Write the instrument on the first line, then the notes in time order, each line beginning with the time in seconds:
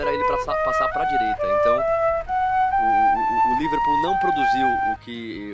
flute
0.01 B4
0.47 D#5
0.91 F#5
1.38 D5
1.77 E5
2.26 F#5
2.70 G5
3.15 A5
3.62 A#5
4.06 G5